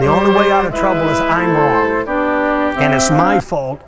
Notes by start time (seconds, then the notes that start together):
0.00 G3 G4 C5 D5
0.68 G#3 E4 B4 E5
1.36 A3 A4 C5
2.05 B3 D4 G4 D5
2.75 C4 E5
3.07 D4 F5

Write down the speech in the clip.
the only way out of trouble is I'm wrong. And it's my fault,